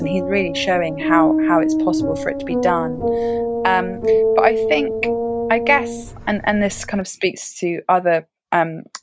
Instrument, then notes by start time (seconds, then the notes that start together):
tuba
0.00 C#4
1.00 D#4
2.00 C#4
2.49 B3
3.00 A#3
4.02 A3
5.01 A#3